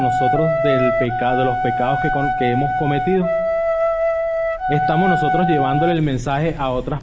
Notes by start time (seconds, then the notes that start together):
0.00 F#5
0.35 E5
1.07 F#5
3.19 E5
4.57 F#5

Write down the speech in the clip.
nosotros del pecado, de los pecados que, hemos cometido? ¿Estamos nosotros llevándole el mensaje a otras